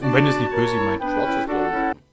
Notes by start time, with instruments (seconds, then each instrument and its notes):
0.00 bassoon D4, clarinet F#4, oboe D5, flute A5
0.50 bassoon A#3, oboe C#5
0.75 clarinet E4
0.98 bassoon B3, clarinet D4, oboe B4, flute G5
1.21 bassoon C#4, clarinet E4
1.46 bassoon D4, clarinet F#4, oboe A4, flute F#5
1.70 bassoon C#4, clarinet E4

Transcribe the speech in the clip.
Und wenn es nicht böse meint. Schwarz ist, glaube ich, in Ordnung.